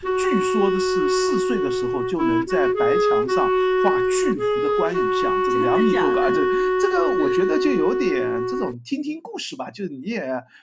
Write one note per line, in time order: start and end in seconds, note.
0.02 2.16 F#4
2.16 2.43 E4
2.46 2.73 F#4
2.73 3.25 G#4
3.25 4.34 F#4
4.36 4.90 G#4
4.90 8.72 F#4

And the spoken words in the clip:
据说的是四岁的时候就能在白墙上画巨幅的关羽像，这个两米多高，这这个我觉得就有点这种听听故事吧，就是你也